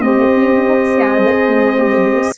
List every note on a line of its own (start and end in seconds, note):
0.00 2.31 C4
0.00 1.16 G4
0.00 2.32 C5
0.00 2.31 D#5
1.16 1.74 G#4
1.77 2.32 G4